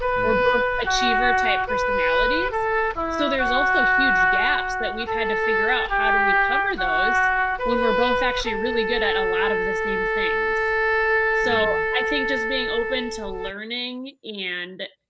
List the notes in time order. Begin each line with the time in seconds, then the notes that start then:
0.00 B4
0.85 F#4
1.67 B4
2.51 A4
2.95 E4
3.37 F#4
5.06 A4
5.89 G4
6.77 F#4
7.59 B4
8.44 A4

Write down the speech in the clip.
Mm. We're both achiever type personalities. So there's also huge gaps that we've had to figure out how do we cover those when we're both actually really good at a lot of the same things. So mm. I think just being open to learning and